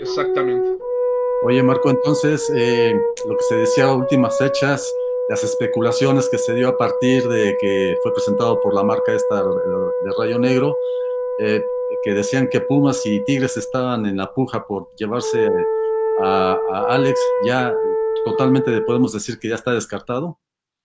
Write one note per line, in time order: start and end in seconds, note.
0.00 0.79 F#4
0.80 2.37 B4
2.37 3.16 A#4
3.17 3.95 B4
3.95 4.74 C#5
4.74 15.19 B4
15.19 16.77 A4
16.77 17.56 B4
17.57 19.14 A4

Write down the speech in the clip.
Exactamente. Oye, Marco, entonces, eh, lo que se decía a últimas fechas, las especulaciones que se dio a partir de que fue presentado por la marca esta de Rayo Negro, eh, que decían que Pumas y Tigres estaban en la puja por llevarse a, Alex, ya totalmente podemos decir que ya está descartado?